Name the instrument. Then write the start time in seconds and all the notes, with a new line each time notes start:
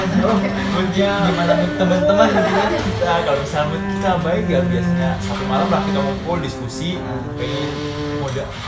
cello
0.00 G3
1.03 D4
2.06 A3
3.61 G3
4.14 F3
5.19 G3
6.18 C3
7.23 D3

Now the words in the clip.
moodnya gimana mood teman-teman intinya kita kalau misal mood kita baik ya biasanya satu malam lah kita ngumpul diskusi Ah. pengen mode